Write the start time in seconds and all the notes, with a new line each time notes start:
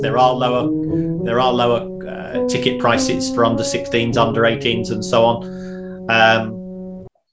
0.00 C#3
0.59 D#3
0.89 E3
1.17 F#3
2.33 B3
2.93 C4
3.52 C#4
4.11 C#3
4.70 F#3